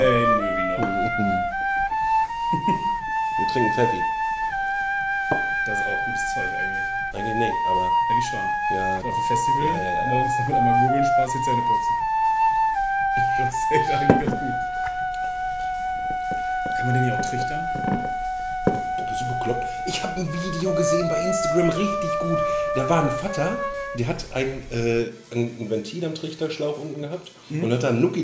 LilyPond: \new Staff \with { instrumentName = "flute" } { \time 4/4 \tempo 4 = 80 d''8 e''8 f''4 g''8 a''8 ais''4 | a''2 g''2~ | g''4. gis''8 ais''4 gis''4 | ais''4 gis''4 g''8 f''8 ais''4 |
a''4 g''4 a''8 g''8 fis''4~ | fis''1~ | fis''2. cis''8 d''8 | e''4 d''2 cis''4 | }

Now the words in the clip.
Ein Möwi noch. Wir trinken Pfeffi. Das ist auch gutes Zeug eigentlich. Eigentlich nicht, aber Eigentlich schon. ja. Auf dem Festival, Ja, ja, ja. morgens damit einmal googeln, Spaß, jetzt Zähne putzen. Das ist echt eigentlich ganz gut. Kann man den hier auch trichtern? Boah, bist du bekloppt? Ich habe ein Video gesehen bei Instagram, richtig gut. Da war ein Vater, der hat ein, äh, ein Ventil am Trichterschlauch unten gehabt und hat da einen Nuki